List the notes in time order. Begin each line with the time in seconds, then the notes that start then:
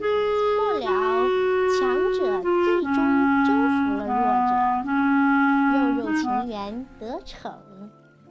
0.00 G#4
0.83 F#4
2.42 F4
2.81 C#4
4.04 B3
4.83 C#4
6.03 D#4
6.22 B3